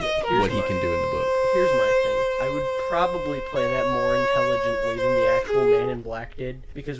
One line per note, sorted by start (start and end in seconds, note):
0.00 0.23 D#5
0.23 0.47 A#4
0.48 3.56 C5
3.56 4.97 C#5
4.97 5.44 C5
5.47 5.95 G#4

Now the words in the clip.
Yeah, here's what he my- can do in the book. Here's my thing. I would probably play that more intelligently than the actual Man in Black did, because